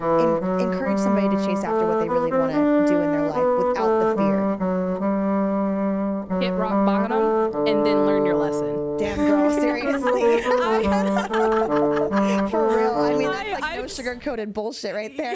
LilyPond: \new Staff \with { instrumentName = "bassoon" } { \time 4/4 \tempo 4 = 144 e4 fis4 g2 | a4 b8 c'8 d'2 | b4 a4 g4 fis4 | g2. fis4 |
g4 a4 d2~ | d2 d'4. cis'8 | b8 ais8 b8 a8 g4 a4 | d4 g4 a4 d4 | }